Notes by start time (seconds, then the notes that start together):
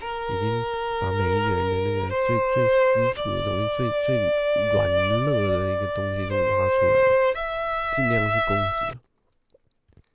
0.00 A#4
2.10 C5
3.16 D5
6.30 C5
7.34 E5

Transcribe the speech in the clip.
已经把每一个人的那个最最私处的东西、最最软弱的一个东西都挖出来了，尽量去攻击了。